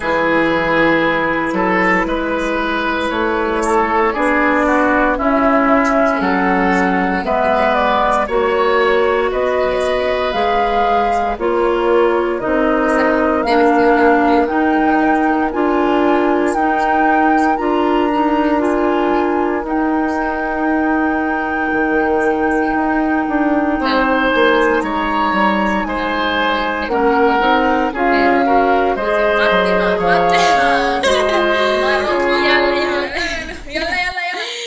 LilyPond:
<<
  \new Staff \with { instrumentName = "flute" } { \time 4/4 \tempo 4 = 58 b'2. cis''4 | d''4 e''4 fis''4 e''8 d''8 | cis''4 dis''4 f''4 cis''4 | dis''4 f''4 g''4 gis''4 |
g''4 ais''4 gis''4 g''4~ | g''2.~ g''8 gis''8 | ais''4 gis''4 fis''4 f''4 | dis''4 f''8. fis''16 dis''4 cis''4 | }
  \new Staff \with { instrumentName = "oboe" } { \time 4/4 gis'4. a'8 b'4. a'8 | gis'8 fis'8 e'4 a'4 b'4 | cis''4 b'2 ais'4~ | ais'1~ |
ais'1~ | ais'2. c''4 | cis''4 c''4 ais'4 gis'8 ais'8 | c''4 cis''4 c''4 gis'4 | }
  \new Staff \with { instrumentName = "clarinet" } { \time 4/4 e'1 | d'4 cis'2 b4 | fis'2 gis'4 f'4 | dis'4 d'4 dis'4 f'4 |
dis'4 f'8 dis'8 f'4 dis'4~ | dis'1~ | dis'2 cis'8 dis'8 f'8 fis'8 | gis'2 fis'16 f'16 fis'8 f'4 | }
  \new Staff \with { instrumentName = "bassoon" } { \time 4/4 e4. fis8 gis4 a4 | b4 cis'4 fis4 gis4 | ais4 b4 gis4 ais4 | c'4 ais4 dis'4 d'4 |
dis'4 d'2 dis'4~ | dis'4 dis4 dis'8 d'8 c'8 ais8 | gis8 g8 gis4 ais8 c'8 cis'4 | gis8 fis8 f8 cis8 gis4 cis4 | }
>>